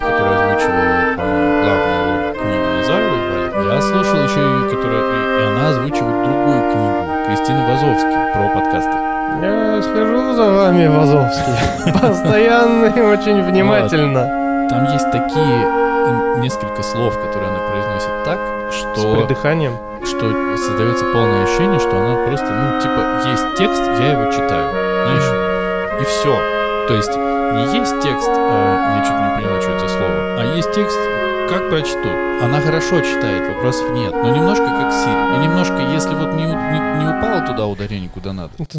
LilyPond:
<<
  \new Staff \with { instrumentName = "flute" } { \time 4/4 \tempo 4 = 51 g''4 f''4 dis''4 d''4 | dis''4 f''4 g''2 | dis''4 f''4 dis''2 | f''4 g''4 gis''2~ |
gis''2 fis''2 | f''4 dis''2 f''8 fis''16 gis''16 | fis''8 f''8 dis''2 cis''4~ | cis''4 fis''4 dis''2 | }
  \new Staff \with { instrumentName = "oboe" } { \time 4/4 g'8 a'8 b'4 c''4 b'4 | c''4 ais'2. | gis'1~ | gis'4 ais'4 c''2~ |
c''4 cis''2 dis''4~ | dis''8 cis''4. c''4 cis''4~ | cis''2 c''4 gis'4~ | gis'4 ais'2 gis'8 fis'8 | }
  \new Staff \with { instrumentName = "clarinet" } { \time 4/4 ais8 c'8 d'4 dis'8 f'8 g'4~ | g'4 f'4 dis'2~ | dis'4 cis'4 c'2 | cis'2 dis'2~ |
dis'4 f'2 dis'4 | f'8 gis'8 ais'4 gis'2 | cis'4 ais'4 gis'8 fis'8 f'4~ | f'8 dis'8 cis'2 c'4 | }
  \new Staff \with { instrumentName = "bassoon" } { \time 4/4 dis4 d4 c4 g4 | c'4 d'4 dis'2 | c'4 cis'4 gis2 | cis'8 c'8 ais4 gis2~ |
gis4 cis'8 c'8 ais4 c'4 | cis'4 fis4 gis4 cis'4 | ais8 gis8 fis4 gis4 cis4 | cis'8 b8 ais8 gis8 fis4 gis4 | }
>>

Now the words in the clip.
которая озвучивала, по-моему, главную роль книги Назаровой Вали, я слушал еще и, которая, и она озвучивает другую книгу Кристины Вазовски про подкасты. Я слежу за вами, Вазовский. Постоянно и очень внимательно. Там есть такие э, несколько слов, которые она произносит так, С что, придыханием. что создается полное ощущение, что она просто, ну, типа, есть текст, я его читаю, знаешь, и все. То есть не есть текст, а, я что-то не поняла, что это за слово, а есть текст, как прочту. Она хорошо читает, вопросов нет, но немножко как Сири. И немножко, если вот не, не, не упало туда ударение, куда надо. Ты